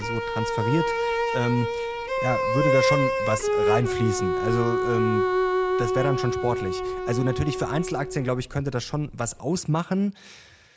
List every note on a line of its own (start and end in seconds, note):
0.00 2.07 A#4
2.07 3.40 C5
3.41 3.84 G#4
3.84 8.36 F#4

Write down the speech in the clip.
so transferiert, ähm, ja, würde da schon was reinfließen. Also ähm, das wäre dann schon sportlich. Also natürlich für Einzelaktien, glaube ich, könnte das schon was ausmachen,